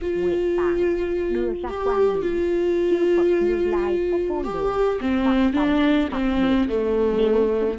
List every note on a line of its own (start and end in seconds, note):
0.01 1.67 F4
1.67 2.22 G4
2.22 4.43 F4
4.43 4.99 G4
5.00 5.53 C4
5.53 6.08 D4
6.12 6.68 C4
6.68 7.78 A3